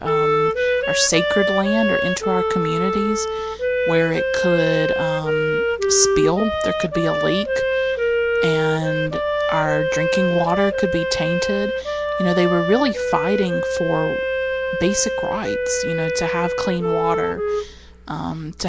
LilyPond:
\new Staff \with { instrumentName = "clarinet" } { \time 4/4 \tempo 4 = 109 a'4 b'8 cis''8 d''4 cis''4 | a'2~ a'8 b'4 c''8~ | c''4. ais'4 g'4 dis''8~ | dis''8 d''4 c''4 ais'4. |
c''8 d''4 c''4. d''8 c''8~ | c''4. d''2 b'8~ | b'8 c''2.~ c''8 | b'2~ b'8 a'4 gis'8 | }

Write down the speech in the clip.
um, our sacred land or into our communities where it could um, spill. There could be a leak, and our drinking water could be tainted. You know, they were really fighting for basic rights. You know, to have clean water um, to